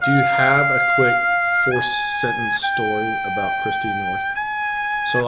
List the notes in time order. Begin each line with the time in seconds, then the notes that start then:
0.00 F5
1.71 G#5
2.62 G5
4.35 G#5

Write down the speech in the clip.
Do you have a quick four sentence story about Christy North? So